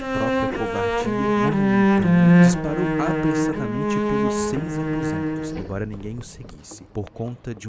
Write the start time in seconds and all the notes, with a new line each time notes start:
0.00 C4
0.55 A#3
1.05 G#3
1.52 G3
2.03 F3
2.53 D#3
3.54 G#3
4.55 D#3